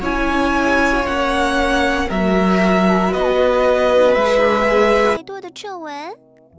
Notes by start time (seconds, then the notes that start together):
0.00 C#4 E4 C#5 G#5
1.05 A#3 C#4 F#5
2.08 F#3 F#4 A#4 E5
3.11 B3 B4 D#5
4.14 G#3 E5
4.20 G#4